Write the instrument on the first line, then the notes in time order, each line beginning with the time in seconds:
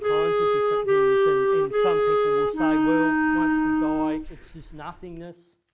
clarinet
0.00 G#4
0.85 G4
1.69 G#4
2.53 D#4